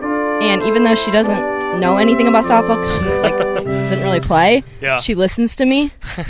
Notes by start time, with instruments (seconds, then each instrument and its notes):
0.00 tuba D4, trombone F4, horn A4, trumpet D5
0.60 tuba A3, trombone E4, trumpet C5
1.21 tuba B3, trombone D4, horn G4, trumpet D5
1.83 tuba C4, trombone C4, trumpet E5
2.42 tuba F3, horn A4, trumpet D5
3.02 tuba G3, trombone B3, horn G4
3.63 tuba C3, trombone G3, trumpet E5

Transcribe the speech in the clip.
And even though she doesn't know anything about softball, 'cause she like doesn't really play, Yeah. she listens to me.